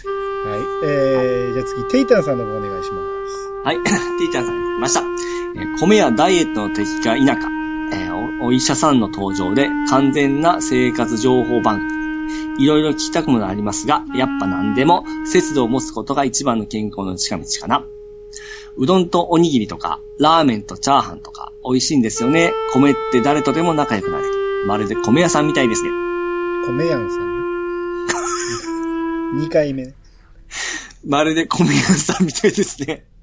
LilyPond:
\new Staff \with { instrumentName = "clarinet" } { \time 4/4 \tempo 4 = 65 g'1 | f'2 dis'2~ | dis'2 d'4 dis'4~ | dis'2.~ dis'16 cis'8.~ |
cis'16 dis'4 gis'2~ gis'8.~ | gis'1 | a'2 g'4 f'4~ | f'2. e'4 | }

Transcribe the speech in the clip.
はい。えー、じゃあ次、テイタンさんの方お願いします。はい。ティーチャーさんが来ました。えー米やダイエットの敵か否か、えーお、お医者さんの登場で完全な生活情報番組。いろいろ聞きたくもありますが、やっぱ何でも節度を持つことが一番の健康の近道かな。うどんとおにぎりとか、ラーメンとチャーハンとか、美味しいんですよね。米って誰とでも仲良くなれる。まるで米屋さんみたいですね。米やんさんね。2回目ね。まるで米屋さんみたいですね。